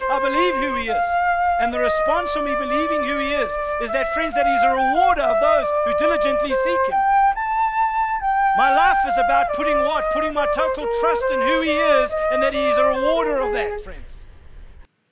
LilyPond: \new Staff \with { instrumentName = "flute" } { \time 4/4 \tempo 4 = 139 c''2 f''2 | dis''4 d''2.~ | d''4 e''4 f''4 g''8 f''8 | e''4 d''2 c''4 |
g''4 a''2 g''4~ | g''4 f''4 d''4 dis''4 | d''8 c''8 ais'4 c''4 d''4 | dis''4 d''4 c''8 ais'8 gis'4 | }